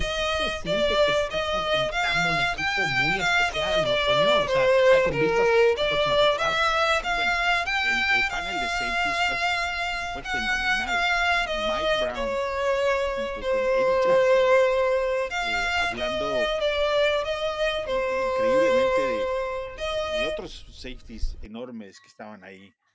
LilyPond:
\new Staff \with { instrumentName = "violin" } { \time 4/4 \tempo 4 = 94 dis''4 d''4 dis''4 f''4 | g''4 f''8 dis''8 d''4 c''4 | ais'4 d''4 e''4 f''4 | g''4 f''2. |
fis''4 f''4 dis''4 cis''4~ | cis''4 c''2. | f''4 dis''4 d''4 dis''4 | c''2. dis''4 | }